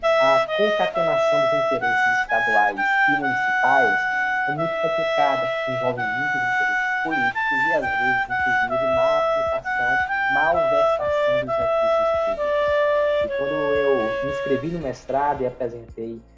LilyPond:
\new Staff \with { instrumentName = "clarinet" } { \time 4/4 \tempo 4 = 131 e''4 dis''4 e''2 | fis''4 gis''4 g''4 fis''4~ | fis''2 e''2~ | e''4 fis''2~ fis''8 g''8 |
a''4 g''4 fis''4 e''4~ | e''4 fis''4 g''4 e''4 | d''4 e''2 d''4~ | d''4 cis''2. | }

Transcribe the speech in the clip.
a concatenação dos interesses estaduais e municipais é muito complicada, envolve muitos interesses políticos e, às vezes, inclusive, má aplicação, malversação dos recursos públicos. E quando eu me inscrevi no mestrado e apresentei